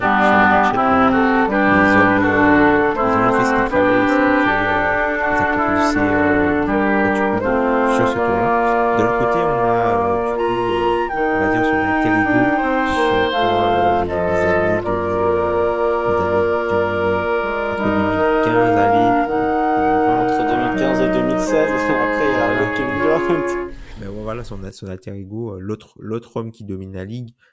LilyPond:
<<
  \new Staff \with { instrumentName = "flute" } { \time 4/4 \tempo 4 = 81 g'4. a'8 b'4 a'4 | c''4 b'4 a'2~ | a'4 ais'4 c''4 d''4~ | d''2 ais''4 g''4~ |
g''2 f''4 dis''4 | d''1 | dis''4 f''4 fis''2 | dis''4 c''4. cis''4. | }
  \new Staff \with { instrumentName = "oboe" } { \time 4/4 d'4 e'8 fis'8 g'4 fis'4 | e'8 fis'8 g'2 fis'8 e'8 | fis'4 g'4 f'2~ | f'2 ais'2~ |
ais'4 c''2 a'4 | ais'1~ | ais'1~ | ais'4 gis'2. | }
  \new Staff \with { instrumentName = "clarinet" } { \time 4/4 b4 c'4 d'2 | c'4 d'2.~ | d'2 c'4 ais4~ | ais2 f'4 dis'4~ |
dis'2 f'2~ | f'1 | dis'4. d'8 dis'2~ | dis'2. f'4 | }
  \new Staff \with { instrumentName = "bassoon" } { \time 4/4 g4 c4 g4 d4 | a4 b8 c'8 d'2 | d4 g4 a4 ais4~ | ais2. dis4 |
dis'8 d'8 c'8 ais8 a4 f4 | ais2.~ ais8 gis8 | g8 dis8 ais4 dis2 | fis4 gis4 gis,4 cis4 | }
>>